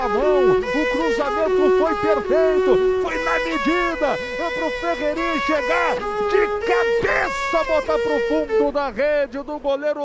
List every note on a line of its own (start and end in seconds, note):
0.00 0.21 G#4
0.21 0.62 F#4
0.62 1.01 B4
1.01 1.22 A#4
1.25 1.45 G#4
1.45 1.85 F#4
1.85 2.24 G#4
2.24 3.07 F#4
3.10 3.51 B4
3.51 3.92 C#5
3.92 5.16 B4
5.16 5.57 C#5
5.57 5.98 B4
6.00 6.61 G#4
6.61 7.03 A#4
7.07 7.25 C5
7.25 7.65 C#5
7.65 7.86 C5
7.86 8.48 A#4
8.48 8.69 A4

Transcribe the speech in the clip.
a mão, o cruzamento foi perfeito, foi na medida pro Ferreirinha chegar de cabeça, botar pro fundo da rede do goleiro